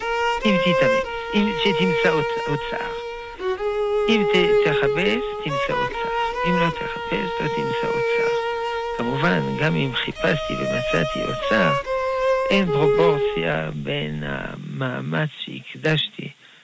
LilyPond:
\new Staff \with { instrumentName = "violin" } { \time 4/4 \tempo 4 = 142 ais'4 c''4. ais'4.~ | ais'1 | fis'8 gis'2.~ gis'8~ | gis'4 cis''8 b'8 ais'4 b'4 |
ais'1~ | ais'1 | dis''2. cis''4 | c''2 gis'2 | }